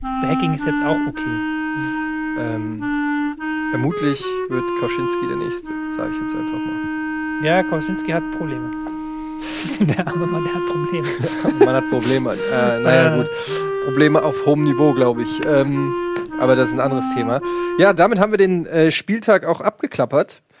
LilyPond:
\new Staff \with { instrumentName = "clarinet" } { \time 4/4 \tempo 4 = 107 c'4 d'4 dis'2~ | dis'4 d'4 dis'4 gis'8 fis'8 | f'2 dis'2~ | dis'1~ |
dis'2 f'2 | dis'2 ais'2 | g'2 f'4 dis'4 | f'4 dis'4 c'4 f'4 | }